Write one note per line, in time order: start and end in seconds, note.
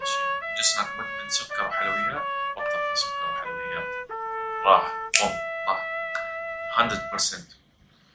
0.00 0.41 C#5
0.41 0.84 E5
0.84 1.48 C#5
1.49 1.70 D5
1.70 2.13 E5
2.14 2.57 C#5
2.58 3.00 D5
3.00 3.43 C#5
3.43 4.08 B4
4.09 5.13 A4
5.13 7.27 E5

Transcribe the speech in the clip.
الشيء. جسمك مدمن سكر وحلويات بطل في سكر وحلويات. راح بوم طاح. 100%